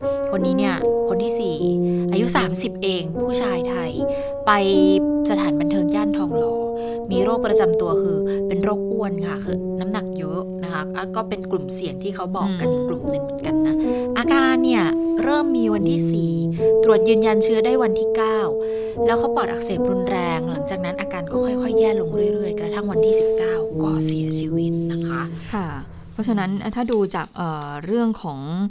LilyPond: \new Staff \with { instrumentName = "tuba" } { \time 4/4 \tempo 4 = 76 cis'8 c'8 ais4 f4 fis4 | b4 cis'4 d'2 | ais4 b8 a8 g2 | fis1 |
b8 cis'8 dis'8 b8 e'2 | e4 a2. | ais4 b4 cis'4 b8 a8 | gis4 a4 dis4 e4 | }